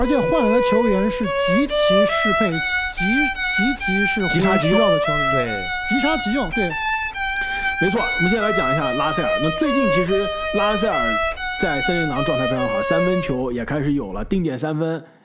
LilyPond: \new Staff \with { instrumentName = "violin" } { \time 4/4 \tempo 4 = 143 b'2. cis''4 | d''4 e''4 fis''4 g''4 | fis''4 g''4 fis''8 e''8 d''4 | e''4 fis''2~ fis''8 g''8 |
a''4 g''2 fis''4 | e''4 dis''2 cis''4 | dis''2 e''4 fis''4~ | fis''4 dis''4 cis''2 | }